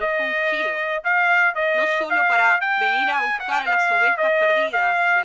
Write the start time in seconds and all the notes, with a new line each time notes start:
0.00 D#5
1.04 F5
1.54 D#5
2.09 F5
2.61 G5
3.13 G#5
3.39 F#5
3.51 G5
3.65 F5
4.17 D#5
4.72 F5